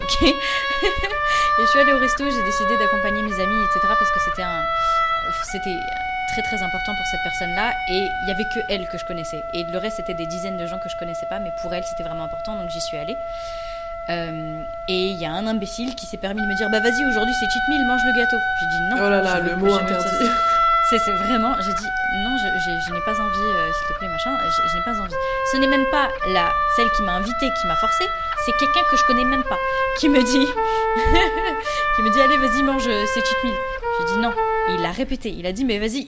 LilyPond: \new Staff \with { instrumentName = "oboe" } { \time 4/4 \tempo 4 = 55 cis''4 d''4 cis''4 d''4 | e''4 fis''2. | e''1~ | e''2. fis''4~ |
fis''2 e''2 | fis''4 d''4 e''4 c''4 | d''4 e''4 d''4 c''8 b'8 | a'4 d''4 c''4 ais'8 a'8 | }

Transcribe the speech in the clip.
ok? Et je suis allée au resto, j'ai décidé d'accompagner mes amis, etc. Parce que c'était un... C'était très, très important pour cette personne-là. Et il y avait que elle que je connaissais. Et le reste, c'était des dizaines de gens que je connaissais pas. Mais pour elle, c'était vraiment important. Donc, j'y suis allée. Euh, et il y a un imbécile qui s'est permis de me dire Bah, vas-y, aujourd'hui, c'est cheat meal, mange le gâteau. J'ai dit non. Oh là là, le mot interdit. C'est, vraiment, j'ai dit non, je, n'ai pas envie, euh, s'il te plaît, machin, je, n'ai pas envie. Ce n'est même pas la, celle qui m'a invitée, qui m'a forcé, c'est quelqu'un que je connais même pas, qui me dit, qui me dit, allez, vas-y, mange, c'est cheat meal. J'ai dit non. Et il l'a répété, il a dit, mais vas-y.